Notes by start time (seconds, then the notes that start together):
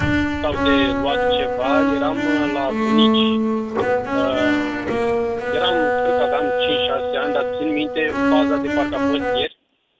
0.00 D4
0.54 C#4
1.08 B3
1.61 C#4
2.15 D4
2.69 A3
3.81 B3
4.05 C#4
4.33 D4
4.88 A#3
5.39 B3
8.11 C#4
8.66 D4
8.93 C#4
9.19 B3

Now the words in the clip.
sau de luat ceva. Eram Așa. uh, la bunici. Uh, eram, cred că aveam 5-6 ani, dar țin minte faza de parcă a fost ieri.